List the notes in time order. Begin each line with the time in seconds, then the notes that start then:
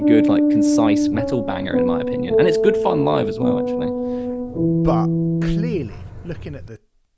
0.00 D4
1.13 C#4
1.72 B3
2.27 A3
3.41 B3
4.55 E3